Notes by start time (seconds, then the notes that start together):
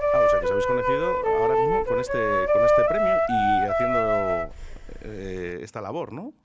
0.00 D5
0.42 B4
1.23 A4
1.85 B4
2.06 C#5
2.47 D5
2.87 E5
3.27 F#5
3.67 E5